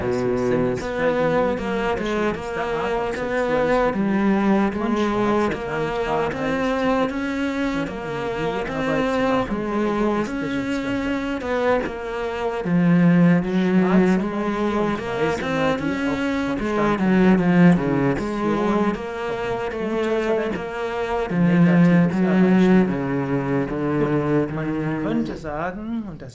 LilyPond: \new Staff \with { instrumentName = "cello" } { \time 4/4 \tempo 4 = 76 b,4 b4 ais8 gis8 ais4 | b4 g4 gis4 ais4 | c'4 cis'4 ais4 c'4 | gis4 cis'4. b8 ais4 |
f4 fis4 gis4 ais8 c'8 | cis'4 gis8 fis8 f8 cis8 gis4 | ais4 a4 ais4 f4 | fis4 cis4 d4 dis4 | }